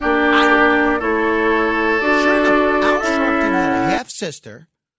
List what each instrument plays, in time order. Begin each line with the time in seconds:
0.00 bassoon A#3, clarinet D4, oboe G4, flute D5
0.99 bassoon A3, clarinet E4, oboe A4, flute C#5
2.00 bassoon D4, clarinet F#4, flute D5
2.99 bassoon C#4, clarinet E4, flute E5
3.51 flute F#5